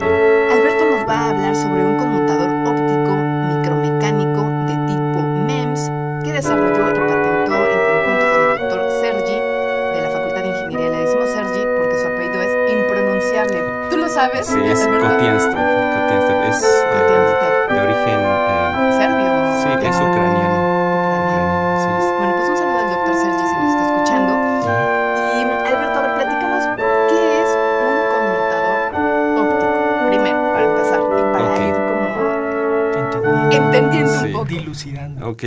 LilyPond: <<
  \new Staff \with { instrumentName = "trumpet" } { \time 4/4 \tempo 4 = 56 e''4 fis''2.~ | fis''2 b'4 e''4 | fis''2 dis''2~ | dis''4. e''8 fis''8 g''4 fis''8~ |
fis''8 g''2 a''4.~ | a''2. g''4~ | g''4 a''2 fis''4~ | fis''4 e''2 fis''4 | }
  \new Staff \with { instrumentName = "horn" } { \time 4/4 a'1~ | a'2 gis'4 ais'8 b'8 | cis''2 b'2~ | b'4. a'4 b'4 c''8~ |
c''8 d''4 c''2~ c''8~ | c''2 d''2~ | d''4 cis''2 a'4 | b'2 a'2 | }
  \new Staff \with { instrumentName = "trombone" } { \time 4/4 cis'4 d'2.~ | d'2 e'8 fis'8 g'4 | fis'1~ | fis'4. e'4 d'4 a'8~ |
a'8 g'8 f'8 e'4 f'4.~ | f'1 | e'8 d'8 e'2 d'4~ | d'2 cis'4 a4 | }
  \new Staff \with { instrumentName = "tuba" } { \time 4/4 a4 d2.~ | d2 d'4 cis'8 b8 | ais2 b2~ | b4. c'4 b4 a8~ |
a8 b4 c'4 f4.~ | f8 f'4 e'8 d'8 c'8 ais4~ | ais4 a2 d'8 cis'8 | b8 a8 g4 a4 d4 | }
>>